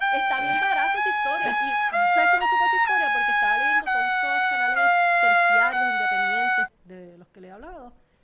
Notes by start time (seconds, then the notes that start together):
0.00 G5
0.96 G#5
1.92 F5
2.40 A#5
2.86 G#5
3.85 F#5
4.75 F5
5.71 F#5